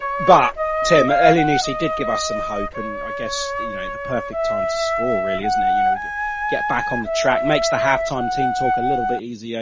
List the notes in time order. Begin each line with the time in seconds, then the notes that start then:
0.00 C#5
0.56 D#5
1.08 F5
1.35 F#5
1.62 D#5
2.73 C#5
4.31 E5
5.41 F#5
5.95 G#5
7.03 E5
8.13 F#5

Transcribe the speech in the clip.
But Tim Elyounoussi did give us some hope, and I guess you know the perfect time to score, really, isn't it? You know, we get- back on the track, makes the halftime team talk a little bit easier.